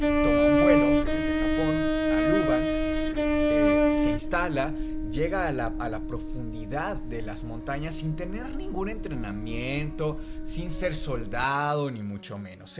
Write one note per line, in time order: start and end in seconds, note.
0.00 1.03 D4
1.07 3.14 D#4
3.16 4.17 D4
4.17 11.41 D#4